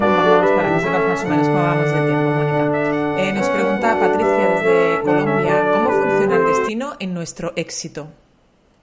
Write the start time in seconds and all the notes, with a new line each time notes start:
0.00 B3 D4 F#4 D5
0.23 A3
0.40 G3 B4 E5
0.61 E3 G4
0.82 A3 C#4 A4
1.25 D3 D4 F#5
2.52 D4
2.72 E5
2.92 F#5
3.13 C#4
3.36 B3 C#4 C#5
3.55 A#3
3.76 B3 D4 F#4
3.96 A3
4.20 G3 B4 E5
4.61 A3 C#4 A4
5.02 D3 D4 F#5
5.24 C#4 E5
5.42 F#3 D4
5.48 D5
5.87 G3 B4
6.07 G4
6.27 A3 C4 C5
6.53 F#4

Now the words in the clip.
Vamos para que sepas más o menos cómo vamos de tiempo, Mónica. Eh, nos pregunta Patricia desde Colombia, ¿cómo funciona el destino en nuestro éxito?